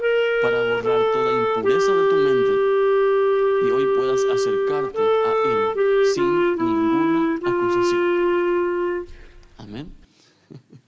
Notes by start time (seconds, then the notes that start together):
0.00 A#4
0.83 A4
1.63 G4
4.93 A4
5.75 G4
6.15 F4
6.56 E4
7.40 F4